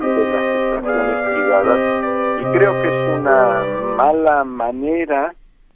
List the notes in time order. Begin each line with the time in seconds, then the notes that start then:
0.00 C4 G4 C5 D#5
0.80 B3 G#4 D5
0.87 F5
1.23 G4
1.63 C4 C5 D#5
2.01 B4 D5
2.40 C3 C5 D#5
3.23 G3 B4 D5